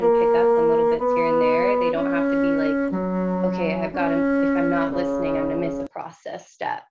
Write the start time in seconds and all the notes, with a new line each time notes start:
0.00 A#3
0.98 B3
1.93 C#4
2.91 F#3
3.93 C#4
4.90 C#3